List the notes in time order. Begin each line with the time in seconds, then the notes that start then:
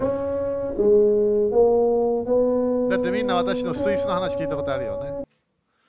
0.00 C#4
0.77 G#3
1.51 A#3
2.26 B3
3.75 C#4